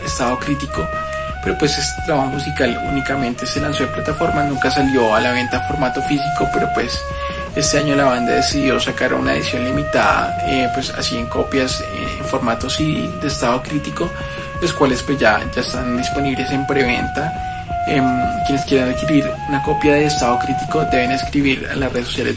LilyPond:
\new Staff \with { instrumentName = "flute" } { \time 4/4 \tempo 4 = 90 cis''4 dis''4 fis''2 | f''4 dis''4~ dis''16 f''8 fis''8 gis''8.~ | gis''16 fis''4 f''4 cis''4 dis''8.~ | dis''16 f''8 dis''8 cis''4 dis''4 f''8.~ |
f''16 dis''2.~ dis''8.~ | dis''8 cis''2. dis''8 | f''8 fis''2 f''4. | dis''4 gis''4 fis''4 f''4 | }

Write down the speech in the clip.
Estado Crítico, pero pues este trabajo musical únicamente se lanzó en plataforma, nunca salió a la venta en formato físico, pero pues este año la banda decidió sacar una edición limitada, eh, pues así en copias eh, en formato CD de estado crítico, los cuales pues ya, ya están disponibles en preventa. Em, quienes quieran adquirir una copia de estado crítico deben escribir a las redes sociales